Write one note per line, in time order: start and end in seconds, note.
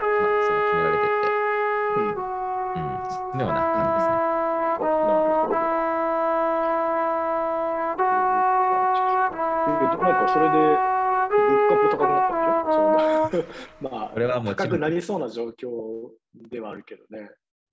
0.00 2.15 G#4
2.15 3.47 F#4
3.47 4.80 E4
4.82 5.48 D#4
5.51 7.98 E4
7.98 9.31 F#4
9.32 9.98 E4
10.00 11.30 F#4
11.30 11.97 G#4
12.01 12.31 F#4
12.31 12.64 E4
12.64 13.31 D#4